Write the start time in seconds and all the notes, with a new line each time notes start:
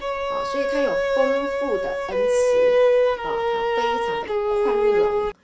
0.00 C#5
2.11 B4
3.17 A#4
4.27 G#4